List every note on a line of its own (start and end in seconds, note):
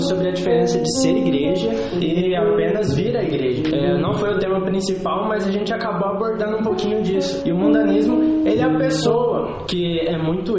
0.00 0.46 C#4
0.46 0.94 A#3
0.94 1.41 C4
1.42 1.90 C#4
1.91 2.13 F3
2.13 2.35 F#3
2.35 2.83 G#3
2.86 3.55 C#3
3.55 3.79 D#3
3.82 4.05 F3
4.06 4.30 C#3
4.30 6.68 F#3
6.68 7.14 F#4
7.14 7.60 C#4
7.60 8.07 D4
8.07 8.54 D#4
8.56 9.02 D#3
9.02 9.49 A#3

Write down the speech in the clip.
sobre a diferença de ser igreja e apenas vir à igreja. É, não foi o tema principal, mas a gente acabou abordando um pouquinho disso. E o mundanismo, ele é a pessoa que é muito